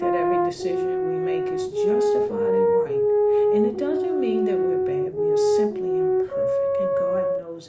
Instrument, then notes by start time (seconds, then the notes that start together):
horn
0.00 F4
0.59 F#4
1.71 G#4
2.29 A#4
2.86 G#4
3.73 F#4
5.13 G#4
5.70 F#4
6.28 C#5